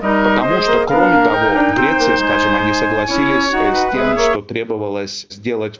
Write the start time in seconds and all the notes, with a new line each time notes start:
0.00 G3 D#4 A#4 D#5
0.41 G#3 G#4 C5
0.66 A#3
0.87 B3 D4 A#4 F5
1.10 A#3
1.30 D#4 G5
1.54 D4
1.75 C4 C5
1.98 A#3
2.18 G#3 G#5
3.06 C#4 E4 C#5
3.48 D#4 F#4 F#5
3.73 B4
3.92 G#3 G#4 E5
4.15 A#3 C#5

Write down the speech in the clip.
Потому что, кроме того, в Греции, скажем, они согласились э, с тем, что требовалось сделать